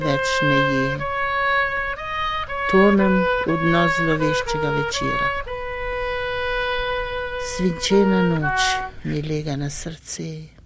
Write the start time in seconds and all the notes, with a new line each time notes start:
0.00 C5
0.98 C#5
1.96 D#5
2.47 C#5
2.98 B4
3.47 C#5
4.19 B4
4.46 A#4
4.93 C#5
5.46 B4
7.89 A#4
8.41 F#4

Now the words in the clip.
več ne je. Tonem v dno zloveščega večera. Svinčena noč mi lega na srce.